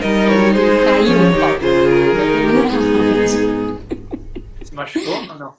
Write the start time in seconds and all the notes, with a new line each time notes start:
0.00 G3 D#4 A#4 D#5
0.27 C#5
0.53 G#3 G#4 C5
0.81 C4
1.04 F3 C#4 C#5
1.30 D#3 D#4 G4
1.60 C#3 F4 G#4 C5
1.89 A#4
2.15 D#3 D#4
2.42 G4
2.53 C#4
2.68 G#2 B3 D#4 G#4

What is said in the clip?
ele caiu do palco. Na minha primeira aula. Se machucou ou não?